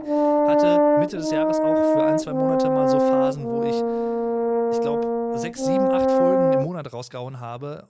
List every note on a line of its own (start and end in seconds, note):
0.00 1.11 D4
1.13 2.24 D#4
2.25 3.36 C4
3.36 5.56 A#3
5.56 6.67 C4